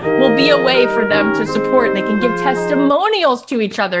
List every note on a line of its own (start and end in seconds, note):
0.00 0.37 D#3
0.00 0.73 A#3
0.00 0.34 G4
0.00 0.73 D#5
0.34 0.72 F3
0.34 0.71 G#4
0.72 1.08 G3
0.72 1.09 D#4
0.72 1.09 A#4
0.72 1.45 A#4
1.09 1.46 D#3
1.09 1.45 C#4
1.09 1.46 G4
1.45 1.82 G#3
1.45 2.18 C4
1.45 2.20 D#4
1.45 2.90 C5
1.82 2.18 G3
2.18 2.90 F3
2.18 2.54 F4
2.18 2.90 G#4
2.54 2.90 D#4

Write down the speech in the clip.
will be a way for them to support. They can give testimonials to each other.